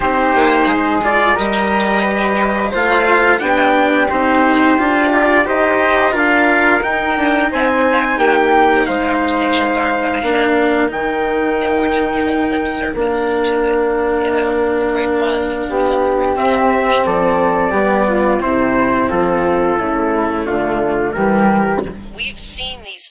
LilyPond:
<<
  \new Staff \with { instrumentName = "trumpet" } { \time 4/4 \tempo 4 = 88 c''4. d''8 dis''2 | f''4 g''4 c''4. d''8 | dis''4 f''4 g''4 gis''4 | g''4 f''2. |
g''2. f''4~ | f''1 | e''4 d''2 c''4 | a'2 f'4 ais'4 | }
  \new Staff \with { instrumentName = "flute" } { \time 4/4 g'4 gis'4 ais'4 b'4 | c''4 g'2. | c''4 ais'2 c''4 | g'4 c''2 ais'4~ |
ais'1~ | ais'2. g'4~ | g'4 a'4 g'8 f'8 e'4 | f'4 e'4 d'4 g'4 | }
  \new Staff \with { instrumentName = "cello" } { \time 4/4 dis'4. f'8 g'2 | f'4 d'4 dis'4 f'4 | g'4 f'4 dis'2~ | dis'2. d'4 |
dis'2. d'4~ | d'1 | c'2 b4 c'4~ | c'4 a2 g4 | }
  \new Staff \with { instrumentName = "bassoon" } { \time 4/4 c'8 ais8 gis4 g2 | a4 b4 c'4 d'4 | dis'4 d'4 dis'8 d'8 c'4 | ais4 gis2 ais4 |
dis2. ais4~ | ais2. b4 | c'4 f4 g4 c4 | f4 cis4 d4 e4 | }
>>